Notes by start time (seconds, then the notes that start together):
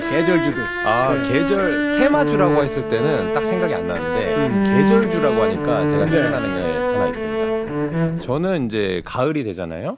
0.00 E4
0.53 F4
1.06 C#4
1.61 D4
2.13 D3
2.64 A3
3.97 B3
4.24 A3
4.50 G3
5.03 A3
5.55 D3
6.09 D4
6.36 C#4
6.61 B3
7.15 A3
7.68 D3
7.92 E3